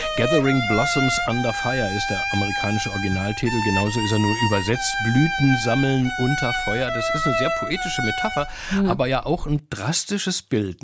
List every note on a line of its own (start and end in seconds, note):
0.00 0.43 D#5
0.44 1.29 F5
1.29 3.43 G5
3.45 3.85 A5
3.85 4.71 A#5
4.73 6.01 G5
6.04 6.86 F#5
6.86 7.72 E5
7.72 8.58 F#5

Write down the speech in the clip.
Gathering Blossoms Under Fire ist der amerikanische Originaltitel. Genauso ist er nur übersetzt. Blüten sammeln unter Feuer. Das ist eine sehr poetische Metapher, mhm. aber ja auch ein drastisches Bild.